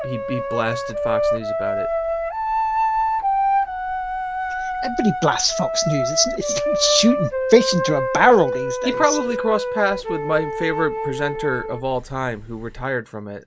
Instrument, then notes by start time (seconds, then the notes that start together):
flute
0.00 C#5
0.92 D5
1.39 E5
2.30 A5
3.21 G5
3.65 F#5
5.48 E5
6.39 D5
7.31 C5
8.20 B4
10.04 A4